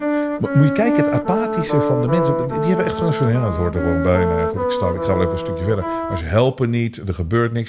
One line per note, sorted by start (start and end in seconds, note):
0.00 0.40 D4
0.43 0.83 C#4
0.83 1.24 D4
1.24 1.65 A3
1.67 2.06 D3
2.06 2.47 E3
2.48 3.31 A3
3.32 3.73 G#3
3.73 4.12 C#4
4.12 4.53 A3
4.55 4.94 B3
4.94 5.77 E3
5.80 6.21 E4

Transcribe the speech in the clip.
Moet je kijken, het apathische van de mensen. Die hebben echt gewoon van, ja, dat hoort er gewoon bij. Nou ja, goed, ik, sta, ik ga wel even een stukje verder. Maar ze helpen niet, er gebeurt niks.